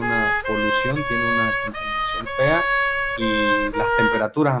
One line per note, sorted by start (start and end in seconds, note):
0.00 0.44 G#4
0.44 0.94 C5
0.95 1.70 C#5
1.73 2.23 D#5
2.25 3.20 C#5
3.20 3.70 C5
3.72 4.22 A#4